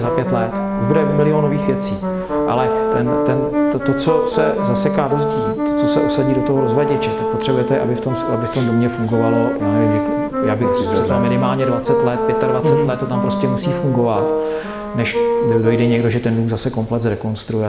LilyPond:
\new Staff \with { instrumentName = "bassoon" } { \time 4/4 \tempo 4 = 119 e8 fis8 g2. | fis8 d8 a4 d4 d'8 cis'8 | b8 a8 g4 a4 d'4~ | d'4 a2. |
e'4 f'4 cis'4 d'4~ | d'8 c'8 b8 a8 g4 c'8 ais8 | a4 ais8 gis8 g4 f4 | dis4 gis4 ais4 dis4 | }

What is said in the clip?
za pět let? Už bude milionových věcí ale ten, ten, to, to, co se zaseká do zdí, to, co se osadí do toho rozvaděče, tak potřebujete, aby v tom, aby v tom domě fungovalo, já nevím, já bych řekl minimálně 20 let, 25 mm-hmm. let, to tam prostě musí fungovat, než dojde někdo, že ten dům zase komplet zrekonstruuje